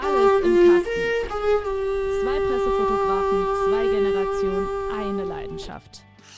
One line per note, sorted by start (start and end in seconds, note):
0.02 0.42 G4
0.42 0.84 F4
0.85 1.27 A#4
1.29 1.64 G#4
1.64 5.63 G4